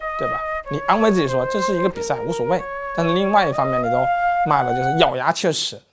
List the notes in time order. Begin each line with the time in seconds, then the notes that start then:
0.00 D#5
0.64 C#5
1.28 C5
1.94 A#4
2.58 C#5
3.51 D#5
3.83 F5
4.46 F#5